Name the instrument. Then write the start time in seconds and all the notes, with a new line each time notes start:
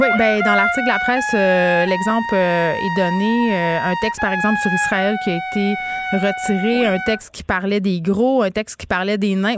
trumpet
0.00 F5
0.17 F#5
0.39 F5
0.74 F#5
1.15 G#5
1.86 A#5
4.17 G#5
4.91 F#5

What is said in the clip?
Oui, ben, dans l'article de la presse, euh, l'exemple euh, est donné. euh, un texte, par exemple, sur Israël qui a été retiré, un texte qui parlait des gros, un texte qui parlait des nains.